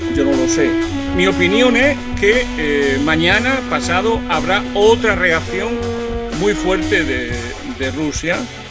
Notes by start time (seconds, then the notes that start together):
0.00 E4
0.90 C#4
1.82 B3
5.46 A#3
6.38 D#4